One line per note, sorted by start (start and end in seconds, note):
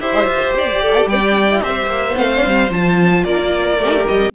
0.00 0.27 E4
0.00 2.14 G4
0.00 0.81 C5
0.00 0.54 E5
0.27 0.53 F4
0.53 1.06 G4
0.53 1.08 D5
0.81 1.08 A4
1.06 1.60 G3
1.06 1.61 D5
1.06 1.62 G5
1.61 1.86 C4
1.61 3.24 C5
1.61 2.16 E5
1.86 2.13 A#3
2.14 2.43 A3
2.14 2.68 C4
2.14 2.71 F5
2.45 2.69 G3
2.69 3.24 F3
2.69 3.78 F4
2.69 3.23 A5
3.23 3.78 A#3
3.23 4.30 A#4
3.23 4.04 D5
3.78 4.05 A3
3.78 4.30 G4
4.07 4.30 G3
4.07 4.30 D#5